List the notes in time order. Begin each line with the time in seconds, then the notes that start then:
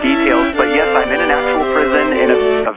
0.00 C#4 E4 E5 A5
0.27 G5
0.52 D4 A4 D5 F5
0.82 C4
1.06 B3 G4 G5
1.33 F5
1.59 C4 C5 E5
2.12 F#4 A4 D5
2.38 A3